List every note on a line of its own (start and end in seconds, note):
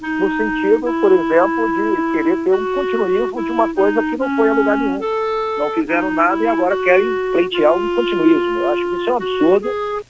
0.00 0.83 D#4
0.83 2.48 E4
2.48 3.32 F#4
3.34 3.74 E4
3.74 4.16 D#4
4.17 4.99 C#4
4.99 5.82 A4
5.86 6.26 D#4
6.26 6.67 E4
6.67 7.50 F#4
7.51 9.17 F4
9.17 9.59 F#4
9.59 10.01 G#4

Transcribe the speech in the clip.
no sentido, por exemplo, de querer ter um continuismo de uma coisa que não foi a lugar nenhum. Não fizeram nada e agora querem pleitear um continuismo. Eu acho que isso é um absurdo,